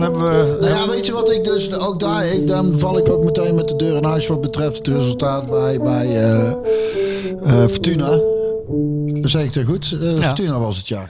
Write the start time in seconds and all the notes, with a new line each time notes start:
0.00 B3
0.31 A3
0.57 G3
1.18 A3
1.46 G3
1.73 F#3
2.01 E3
2.33 D3
2.90 A3
4.91 B3
5.21 C#4
5.48 A3
5.79 D4
6.05 C#4
6.35 B3
6.63 A3
6.93 G3
7.22 F#3
7.51 G3
7.80 E3
8.05 A3
8.69 D3